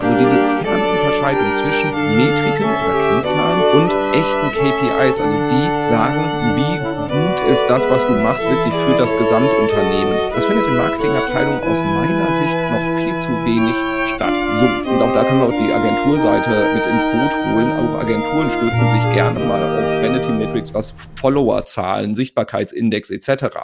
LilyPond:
<<
  \new Staff \with { instrumentName = "violin" } { \time 4/4 \tempo 4 = 93 g'4 d''4 g''4 f''4 | e''4 d''4 e''2 | fis''2. d''4 | e''4. d''8 cis''4 dis''4 |
e''4 fis''4 gis''2~ | gis''4 g''4 f''4 dis''4 | f''4 g''2. | f''2 dis''2 | }
  \new Staff \with { instrumentName = "violin" } { \time 4/4 d'4 a'4 ais'4 a'4~ | a'8 g'8 fis'4 b'4 a'4~ | a'2. b'4~ | b'4 a'8 gis'8 a'2 |
b'4 cis''8 b'2~ b'8~ | b'4 cis''4 d''4 c''4 | ais'1~ | ais'8 f'8 ais'8 gis'8 g'2 | }
  \new Staff \with { instrumentName = "saxophone" } { \time 4/4 ais4 d'2. | cis'4 d'2 cis'4 | d'2~ d'8 e'16 d'16 fis'4 | b4 e'2 fis'4 |
e'4. dis'8 e'2~ | e'2 f'4 g'4 | f'4 dis'2.~ | dis'4 d'4 ais2 | }
  \new Staff \with { instrumentName = "tuba" } { \time 4/4 g4 fis4 g4 d4 | a4 b8 a8 g4 a4 | d2 d'8 cis'8 b8 a8 | gis8 fis8 e4 a4 gis8 fis8 |
gis4 a8 b8 e2~ | e4 e'4 d'4 c'4 | d'4 dis'2 dis4 | ais4 ais,4 dis2 | }
>>